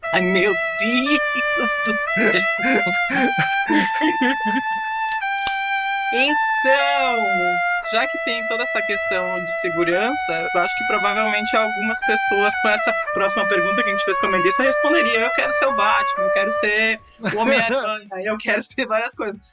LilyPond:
\new Staff \with { instrumentName = "trumpet" } { \time 4/4 \tempo 4 = 115 e''2 d''2 | e''4 f''4 g''4 a''4~ | a''2 g''2 | a''4 f''2 e''4~ |
e''2. fis''4~ | fis''2. g''4 | fis''8 e''8 d''2 cis''4 | d''4 e''8 d''8 cis''4 d''4 | }